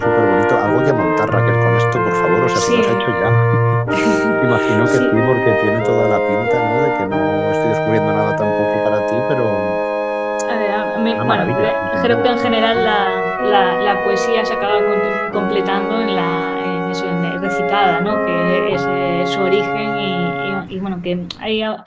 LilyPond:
<<
  \new Staff \with { instrumentName = "trumpet" } { \time 4/4 \tempo 4 = 93 ais'4. c''8 d''4 c''4 | d''2 ais'2 | dis''4 f''2 g''4~ | g''4 gis''2.~ |
gis''2~ gis''8. fis''4~ fis''16~ | fis''16 e''8 dis''2 e''4 fis''16~ | fis''2. f''4 | dis''4 f''2. | }
  \new Staff \with { instrumentName = "horn" } { \time 4/4 f'4 g'8 a'8 ais'4 a'4 | ais'2 g'2~ | g'4 c''4 ais'2~ | ais'4 c''2.~ |
c''4.~ c''16 cis''2 ais'16~ | ais'8. b'2. ais'16~ | ais'2. gis'4~ | gis'1 | }
  \new Staff \with { instrumentName = "trombone" } { \time 4/4 d'4 dis'4 f'2~ | f'2 dis'2~ | dis'2 d'4 dis'4~ | dis'1~ |
dis'4.~ dis'16 e'4 cis'4 fis'16~ | fis'2~ fis'8. gis'4 cis'16~ | cis'1 | c'4 cis'2. | }
  \new Staff \with { instrumentName = "tuba" } { \time 4/4 ais4 dis4 ais,4 f4 | ais4 ais,4 dis'4. d'8 | c'8 ais8 gis4 ais4 dis4~ | dis4 gis2.~ |
gis4.~ gis16 cis'4 ais4 fis16~ | fis8. b4 ais4 gis4 fis16~ | fis2. cis'4 | gis4 cis2. | }
>>